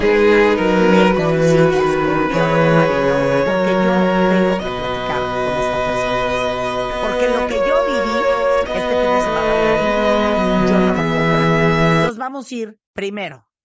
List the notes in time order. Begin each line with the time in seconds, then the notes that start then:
0.00 G#3 D#4 G#4 B4
0.56 F#3 A#4
1.11 E3 F#4 B4
1.72 D#3
2.31 E3 G#4 C#5
2.89 C#3
3.45 F#3 F#4 A#4
4.59 B2 B4 D#5
6.91 B3
7.50 A#3 C#5
8.66 B3 B4 D#5
9.25 A3
9.79 G#3 B3
10.36 F#3
10.95 E3 G#4 E5